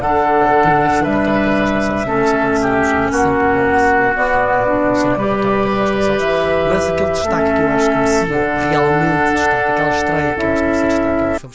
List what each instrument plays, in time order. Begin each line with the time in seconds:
0.00 bassoon D3, clarinet D4, oboe A4, flute F#5
1.03 bassoon G3, oboe B4, flute E5
2.05 bassoon A3, clarinet C#4, oboe A4
2.62 oboe G4
3.10 bassoon A#3, oboe F#4, flute F#5
4.14 clarinet B3, bassoon B3, flute D5
4.65 clarinet D4
5.16 bassoon G3, clarinet G4, oboe B4
6.18 bassoon E3, flute E5
7.22 bassoon A3, clarinet C#4, oboe A4
8.27 bassoon D3, clarinet D4, flute F#5
9.32 bassoon D4
10.36 bassoon C#4, clarinet E4, flute E5